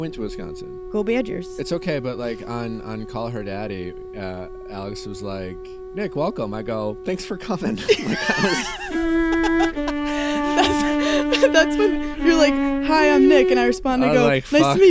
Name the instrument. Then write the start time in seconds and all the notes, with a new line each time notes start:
viola
0.00 F#4
8.91 E4
9.74 D4
12.18 C#4
12.96 F#4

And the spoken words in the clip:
went to Wisconsin. Go Badgers. It's okay, but like on on Call Her Daddy, uh, Alex was like, "Nick, welcome." I go, "Thanks for coming." like, I that's that's when you're like, "Hi, I'm Nick," and I respond. I I go, like, "Nice to meet